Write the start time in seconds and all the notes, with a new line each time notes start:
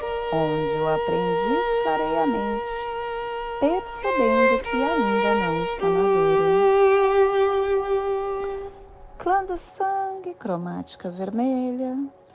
0.00 A#4
4.03 C5
4.64 A#4
5.79 G4